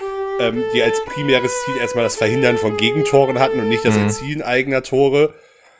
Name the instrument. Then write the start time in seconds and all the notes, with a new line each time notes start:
violin
0.00 G4
0.54 A4
1.06 B4
2.15 A4
2.68 G#4
3.21 A4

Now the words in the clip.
ähm, die als primäres Ziel erstmal das Verhindern von Gegentoren hatten und nicht das mhm. Erzielen eigener Tore.